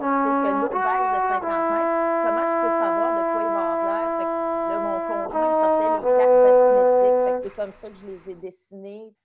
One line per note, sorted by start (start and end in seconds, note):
0.00 0.71 C#4
0.72 1.41 F#4
1.41 5.30 E4
5.33 6.01 D#4
6.01 7.42 B3